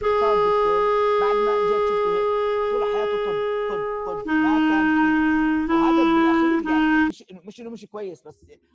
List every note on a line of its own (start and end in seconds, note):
0.01 4.25 G#4
4.25 5.67 D#4
5.67 6.61 E4
6.63 7.10 D#4